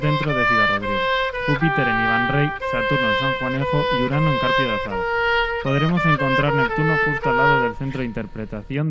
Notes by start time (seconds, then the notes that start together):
0.00 C5
0.28 D5
0.81 C5
1.32 B4
1.59 G4
2.60 C5
3.60 B4
4.11 C5
4.90 A#4
5.65 D#5
5.96 D5
6.18 C5
6.46 A#4
6.69 A4
7.22 A#4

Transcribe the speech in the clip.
dentro de Ciudad Rodrigo. Júpiter en Iván Rey, Saturno en San Juanejo y Urano en Carpio de Azaba. Podremos encontrar Neptuno justo al lado del centro de interpretación